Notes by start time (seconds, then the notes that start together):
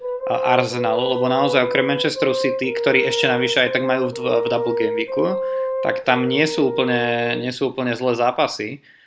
0.00 B4
0.19 C5
0.68 B4
2.14 C5
2.63 A#4
3.63 C5
4.11 A#4
5.07 C5
6.04 A#4